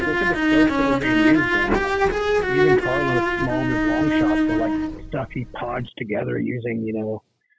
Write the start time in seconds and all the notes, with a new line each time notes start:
0.00 F4
0.34 D#4
0.68 C#4
1.02 D#4
1.34 F4
1.75 G4
2.10 G#4
2.42 F#4
2.79 F4
3.49 D#4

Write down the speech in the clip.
Look at the scopes that were being used then. Like even Carlos, all of his long shots were like stuff he podged together using you know,